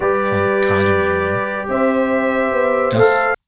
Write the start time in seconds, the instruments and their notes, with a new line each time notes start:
0.00 tuba G3, trombone G4, horn B4, trumpet D5
1.68 tuba C4, horn C5, trumpet E5
2.52 tuba B3
2.95 tuba A3, trombone A4, trumpet F5